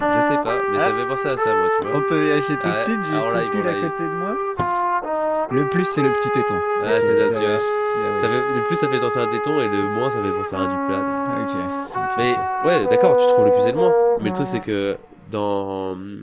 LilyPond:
\new Staff \with { instrumentName = "trombone" } { \time 4/4 \tempo 4 = 131 d'4 g'2 a'4 | g'1~ | g'2 f'4 dis'4 | g'4 gis'2 ais'4 |
gis'1~ | gis'2. cis'4~ | cis'2 fis'2 | b2 ais4 fis4 | }